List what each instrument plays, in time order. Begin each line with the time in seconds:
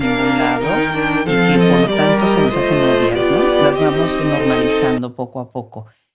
0.00 cello A#3, viola D4, violin A#4 F5
0.60 cello D#3, viola D#4, violin G5
0.93 viola D4
1.25 cello F3, viola C4, violin A4 F5
1.59 violin D#5
1.85 cello G3, viola G4, violin A#4 D5
2.19 violin D#5
2.49 cello A3, viola F4, violin C5
3.12 cello B3, violin G4 D5
3.74 cello C4, viola D#4, violin D#5
4.37 violin A4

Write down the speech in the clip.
ningún lado y que por lo tanto se nos hacen obvias, ¿no? Las vamos normalizando poco a poco.